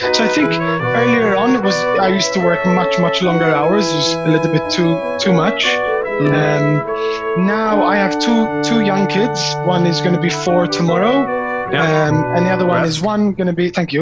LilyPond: <<
  \new Staff \with { instrumentName = "trumpet" } { \time 4/4 \tempo 4 = 149 b'4. cis''8 d''4 cis''4 | d''4 e''2. | fis''4 gis''2.~ | gis''4 fis''8 e''8 d''4 e''8 d''8 |
e''4 cis''2 fis''4~ | fis''1~ | fis''2. e''4 | d''4 cis''4 b'2 | }
  \new Staff \with { instrumentName = "horn" } { \time 4/4 fis'4 gis'8 ais'8 b'4 ais'4 | b'4 a'8 b'8 cis''2 | b'1 | cis''2 b'2~ |
b'4 a'2.~ | a'1~ | a'2~ a'8 b'8 cis''4 | b'4 ais'4 fis'2 | }
  \new Staff \with { instrumentName = "trombone" } { \time 4/4 dis'4 e'4 fis'2~ | fis'4 e'4 a'2 | fis'4 e'2.~ | e'4 cis'4 fis'4 e'4~ |
e'2. d'4~ | d'1~ | d'4. e'8 fis'8 g'8 fis'4~ | fis'4. e'8 d'2 | }
  \new Staff \with { instrumentName = "tuba" } { \time 4/4 b4 e4 b,4 fis4 | b4 cis'4 a8 b8 cis'4 | dis'4 e'4 e4 e'8 dis'8 | cis'8 b8 ais4 b8 a8 gis4~ |
gis4 a2 d'4~ | d'4 d2.~ | d2 d'4 ais4 | b4 fis4 b,2 | }
>>